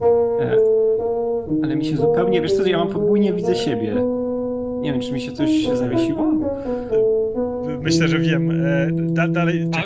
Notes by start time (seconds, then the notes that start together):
0.00 A#3
0.49 A3
0.98 A#3
1.47 D#3
1.97 A#3
2.46 G3
2.95 G#3
3.42 A#3
3.91 B3
5.38 D#4
5.64 B3
5.92 E4
6.15 D#4
6.41 C#4
6.65 B3
6.89 A3
7.34 B3
7.86 E3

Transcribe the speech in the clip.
E, ale mi się zupełnie, wiesz co, ja mam podwójnie widzę E. siebie. Nie wiem, czy mi się coś E. zawiesiło? Myślę, że wiem. E, da, dalej, Tak?